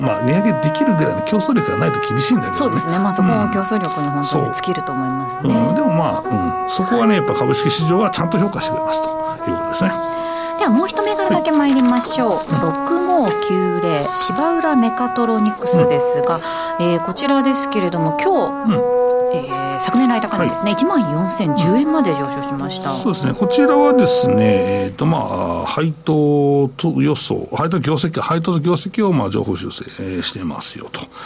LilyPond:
\new Staff \with { instrumentName = "trombone" } { \time 4/4 \tempo 4 = 77 dis'2 gis'4 fis'4~ | fis'2. dis'4 | fis'4 gis'4 fis'8 e'8 dis'4 | e'2 dis'4 e'8 dis'8 |
cis'4 gis'4 fis'2 | b4 e'4 cis'4 d'8 cis'8 | b4 fis'4 e'4. d'8 | cis'4 fis4 b2 | }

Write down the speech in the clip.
まあ値上げできるぐらいの競争力がないと厳しいんだけどね。そうですね。まあそこは競争力に本当に尽きると思いますね。うん、でもまあ、うん、そこはね、やっぱ株式市場はちゃんと評価してしてくれますということですね。ではもう一銘柄だけ参りましょう、はい、6590芝浦メカトロニクスですが、うん、えー、こちらですけれども今日、うん えー、昨年来高値ですね、はい、1万4010円まで上昇しました、うん、そうですね、こちらはですね、えーとまあ、配当と予想、配当業績、配当と業績をまあ情報修正、えー、してますよと、